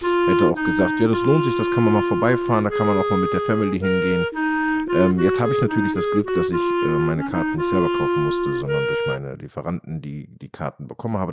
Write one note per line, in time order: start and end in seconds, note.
0.01 0.53 F4
0.53 1.07 D#4
1.10 2.68 F4
2.68 3.76 G#4
3.80 4.32 A#4
4.32 4.86 D#4
4.86 5.13 F4
5.15 5.41 F#4
5.41 5.67 G#4
5.67 5.94 D#4
5.94 6.21 G#4
6.24 6.49 F#4
6.49 7.15 F4
7.15 7.28 C#4
7.30 7.56 D#4
7.56 8.64 F4
8.65 9.18 A#4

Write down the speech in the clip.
Hätte auch gesagt, ja, das lohnt sich, das kann man mal vorbeifahren, da kann man auch mal mit der Family hingehen. Ähm, jetzt habe ich natürlich das Glück, dass ich äh, meine Karten nicht selber kaufen musste, sondern durch meine Lieferanten die, die Karten bekommen habe.